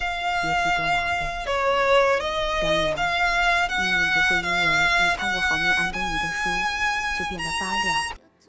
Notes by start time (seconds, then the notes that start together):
0.00 F5
1.46 C#5
2.20 D#5
2.96 F5
3.68 F#5
4.42 F5
5.18 F#5
5.93 G#5
7.38 A#5